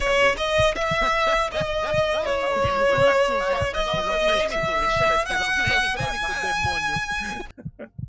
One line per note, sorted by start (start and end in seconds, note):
0.00 0.35 C#5
0.37 0.74 D#5
0.75 1.50 E5
1.51 2.25 D#5
2.25 3.73 C#5
3.73 4.48 D#5
4.50 5.25 E5
5.25 5.96 F#5
5.96 7.46 G#5